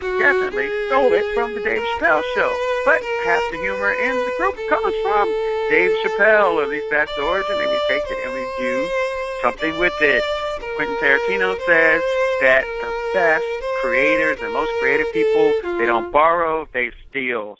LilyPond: \new Staff \with { instrumentName = "violin" } { \time 4/4 \tempo 4 = 119 fis'4 gis'2~ gis'8 ais'8 | b'2 ais'4 b'4~ | b'4 a'2.~ | a'2 d''2 |
c''2. d''4~ | d''4 ais'2 c''4~ | c''4 ais'2 c''4~ | c''8 ais'4. a'4 f'4 | }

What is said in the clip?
definitely stole it from the Dave Chappelle show. But half the humor in the group comes from Dave Chappelle, or at least that's the origin, and we take it and we do something with it. Quentin Tarantino says that the best creators and most creative people, they don't borrow, they steal.